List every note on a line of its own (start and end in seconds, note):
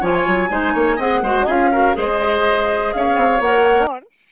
0.00 0.25 F3
0.00 0.49 F4
0.00 0.48 C#5
0.00 0.99 G#5
0.27 0.50 F#3
0.49 0.74 G#3
0.49 0.97 D#4
0.49 0.73 C5
0.73 0.98 A#3
0.73 0.96 C#5
0.96 1.22 C4
0.96 1.23 G#4
0.96 1.20 D#5
0.96 1.47 F#5
1.22 1.46 G#3
1.22 1.48 F#4
1.22 1.46 C5
1.46 1.95 C#4
1.46 1.72 F4
1.46 1.70 G#4
1.46 1.97 F5
1.71 1.94 F#4
1.71 1.95 A#4
1.94 2.93 G#3
1.94 3.39 G#4
1.94 2.94 C5
1.94 2.93 D#5
2.93 3.17 C#4
2.93 3.87 C#5
2.93 3.41 F5
3.17 3.40 C4
3.40 3.87 A#3
3.40 3.87 A#4
3.40 3.87 F#5